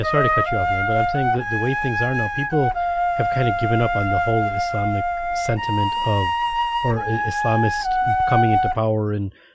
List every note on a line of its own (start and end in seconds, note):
0.01 0.45 D#5
0.45 1.13 F5
1.13 1.36 F#5
1.38 2.50 G#5
2.50 2.73 F#5
2.74 5.56 F5
5.56 6.92 A#5
6.95 7.82 G#5
7.82 8.73 F#5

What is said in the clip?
Yeah, sorry to cut you off, man, but I'm saying that the way things are now, people have kind of given up on the whole Islamic sentiment of or I- Islamist coming into power and